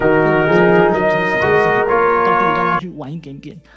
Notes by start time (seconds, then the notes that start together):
0.00 D#3 D#4 F#4 A#4
0.46 F3 G#4
0.91 F#3 A#4 D#5
1.40 G#3 F#4
1.88 A#3 F4 C#5